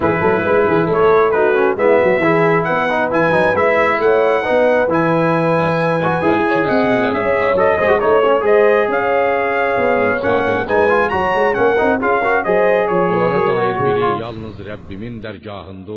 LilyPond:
<<
  \new Staff \with { instrumentName = "trumpet" } { \time 4/4 \tempo 4 = 135 b'2 cis''4 b'4 | e''2 fis''4 gis''4 | e''4 fis''2 gis''4~ | gis''2. fis''4 |
e''4 dis''4 cis''4 dis''4 | f''2. fis''4 | gis''4 ais''4 fis''4 f''4 | dis''4 cis''2. | }
  \new Staff \with { instrumentName = "horn" } { \time 4/4 gis'8 a'8 b'8 gis'8 a'4 fis'4 | e'8 fis'8 gis'4 b'2~ | b'4 cis''4 b'2~ | b'2~ b'8 cis''8 dis''4 |
cis''4. c''8 cis''4 c''4 | cis''1 | b'4 cis''4 ais'4 gis'8 ais'8 | c''4 cis''8 b'8 ais'4 gis'4 | }
  \new Staff \with { instrumentName = "trombone" } { \time 4/4 e'2. dis'8 cis'8 | b4 e'4. dis'8 e'8 dis'8 | e'2 dis'4 e'4~ | e'4. fis'8 gis'2~ |
gis'4 a'8 gis'16 fis'16 dis'8 cis'8 gis'4~ | gis'2. cis'4 | dis'8 f'8 fis'4 cis'8 dis'8 f'8 fis'8 | gis'2~ gis'8 fis'4 f'8 | }
  \new Staff \with { instrumentName = "tuba" } { \time 4/4 e8 fis8 gis8 e8 a2 | gis8 fis8 e4 b4 e8 fis8 | gis4 a4 b4 e4~ | e2 e'4 c'4 |
cis'4 fis8 gis8 a4 gis4 | cis'2 b4 ais4 | gis4 fis8 gis8 ais8 c'8 cis'4 | fis4 f4 fis4 cis4 | }
>>